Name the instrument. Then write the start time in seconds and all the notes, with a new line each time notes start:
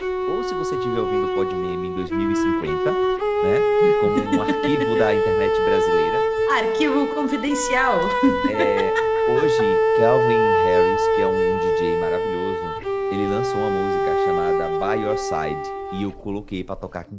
violin
0.00 F#4
2.09 E4
2.66 F#4
3.19 G#4
4.25 A4
7.49 B4
8.52 A4
12.83 G4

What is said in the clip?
ou se você estiver ouvindo o Podmeme em 2050, né? Como um arquivo da internet brasileira. Arquivo confidencial. É, hoje, Calvin Harris, que é um, um, DJ maravilhoso, ele lançou uma música chamada By Your Side e eu coloquei para tocar aqui em